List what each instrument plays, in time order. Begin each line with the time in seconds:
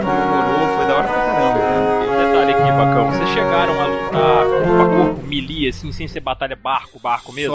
0.00 double bass F#3, trombone C#4, violin A#4, flute F#5
1.04 double bass B3, trombone D#4, violin B4
1.54 double bass C4, violin G#4
2.06 trombone C#4, double bass C#4, flute F5
2.58 double bass C#3
3.10 double bass F#3, violin A#4, flute C#5
4.10 double bass D#3, trombone A#3, violin F#4, flute D#5
4.50 flute C5
4.62 double bass F3, trombone A3, violin F4
4.89 violin D#4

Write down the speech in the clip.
comemorou, foi da hora pra caramba, cara. E um detalhe aqui, Bacão, vocês chegaram a lutar corpo a corpo, melee, assim, sem ser batalha barco, barco mesmo?